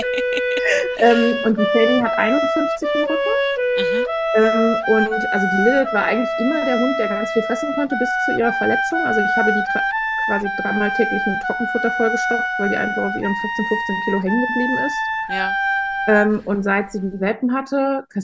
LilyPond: \new Staff \with { instrumentName = "clarinet" } { \time 4/4 \tempo 4 = 118 b'2 cis''4 d''4 | e''4. d''8 cis''4 b'4 | e''4. g''8 fis''4. e''8~ | e''2.~ e''8 fis''8~ |
fis''8 g''4 fis''4. g''8 a''8~ | a''8 g''2 fis''4.~ | fis''2 ais''2 | a''2 g''2 | }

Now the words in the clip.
ähm, und die Fanny hat 51 im Rücken. Mhm. Ähm, und also die Lilith war eigentlich immer der Hund, der ganz viel fressen konnte bis zu ihrer Verletzung. Also ich habe die quasi dreimal täglich mit Trockenfutter vollgestopft, weil die einfach auf ihren 15, 15 Kilo hängen geblieben ist. Ja. Ähm, und seit sie die Welpen hatte,